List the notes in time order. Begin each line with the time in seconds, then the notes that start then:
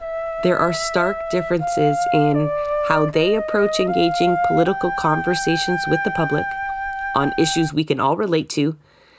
0.00 E5
1.58 F5
2.34 D5
3.12 D#5
3.87 F5
4.63 G5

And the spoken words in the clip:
There are stark differences in how they approach engaging political conversations with the public on issues we can all relate to